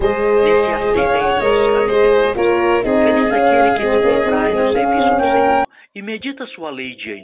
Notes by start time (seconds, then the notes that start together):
0.00 G#3 G#4 C5 D#5
0.93 C#4 C#5 F5
1.19 F#5
1.40 G#3 A#4 D#5
1.87 G#4 C5
2.35 A#3 F4 A#4 C#5
2.81 C4 D#4 G#4 D#5
3.30 C#4 F5
3.75 G#3 D#5
3.82 C4
4.01 A#3 C#4
4.24 C4 D#4
4.50 G#3 C4
4.73 C#4 F5
4.97 C4
5.18 A#3 A#4 G5